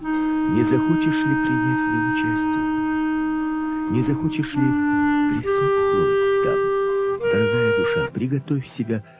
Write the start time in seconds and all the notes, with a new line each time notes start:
0.00 D#4
4.51 D4
5.43 G4
7.19 A#4